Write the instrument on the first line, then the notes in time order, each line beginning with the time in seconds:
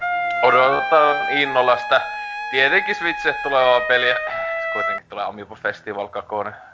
trumpet
0.00 F5
0.71 G5
1.43 G#5
3.57 D#5
4.29 E5